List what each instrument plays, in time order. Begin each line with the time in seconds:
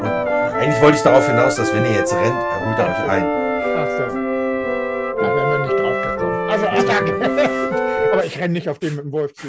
0.00 tuba B3, trombone E4, horn D5, trumpet G5
0.25 trombone D4, trumpet F5
0.51 tuba C#4, trombone A4, trumpet E5, horn E5
1.03 tuba D4, horn D5, trumpet F5
1.55 tuba E4, trombone G4, horn C5, trumpet G5
2.07 tuba F4, trombone F4, trumpet A5
2.34 horn D5
2.59 tuba C#4, trombone E4, horn E5
2.85 trumpet G5
3.08 tuba D4, trombone A4, horn D5, trumpet F5
3.35 tuba C4
3.61 tuba B3, trombone G4
4.11 tuba C4, horn C5, trumpet E5
4.64 tuba B3
5.13 tuba A3, trombone F4, trumpet F5
5.66 tuba G3, trombone G4, trumpet E5
6.16 tuba F3, trombone A4, trumpet D5
6.69 tuba G3, trombone G4, horn B4
7.20 tuba C4, horn C5, trumpet E5
7.70 tuba B3, trombone A4, trumpet F#5
7.97 tuba A3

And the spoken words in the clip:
Und eigentlich wollte ich darauf hinaus, dass wenn ihr jetzt rennt, holt er euch ein. Ach so. Ja. Da wären wir nicht drauf gekommen. Also, Attacke! Aber ich renne nicht auf den mit dem Wolf zu.